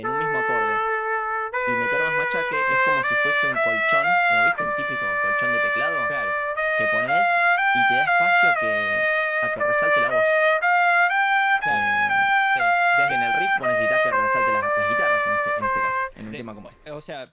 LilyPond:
\new Staff \with { instrumentName = "trumpet" } { \time 4/4 \tempo 4 = 119 a'2. b'4~ | b'4 c''4 d''4 e''4 | f''4 d''2.~ | d''4 dis''4 f''4 g''4 |
f''4 dis''2 d''4 | dis''4 f''4 g''4 gis''4 | g''4 f''4 g''4 dis''4 | c''4 d''2 c''4 | }